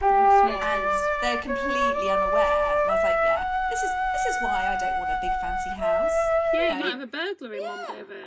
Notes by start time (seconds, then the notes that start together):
0.01 G4
0.48 D5
1.47 C#5
1.93 D5
2.88 E5
3.36 F#5
5.77 E5